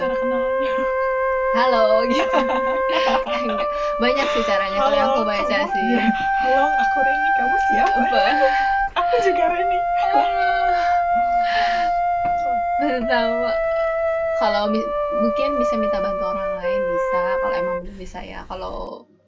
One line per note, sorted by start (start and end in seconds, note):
0.00 3.24 C5
3.25 5.65 D5
5.65 8.90 G5
8.96 12.99 F5
12.99 14.61 E5
14.62 16.61 D5
16.61 17.83 C5